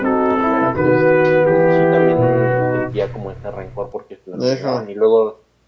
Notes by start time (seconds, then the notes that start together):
0.00 C4 D#4 F#4 A4
0.40 E4
0.74 D#3 B3 F#4 B4
1.44 E3 E4 G4
2.17 B2 F#4
2.57 D#4